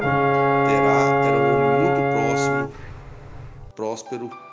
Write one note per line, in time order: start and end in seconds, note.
0.00 2.71 C#3
0.00 2.70 C#4
0.00 2.69 G#4
0.00 2.68 F5